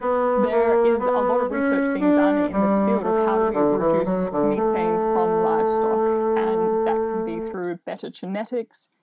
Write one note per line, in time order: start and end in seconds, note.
0.00 0.51 B3
0.51 0.99 A#3
0.99 1.49 B3
1.50 1.99 C#4
1.99 2.50 D4
2.52 3.02 G3
3.02 3.52 A3
3.53 3.78 D3
3.78 4.03 E3
4.05 4.30 F#3
4.31 4.55 D3
4.55 7.54 A3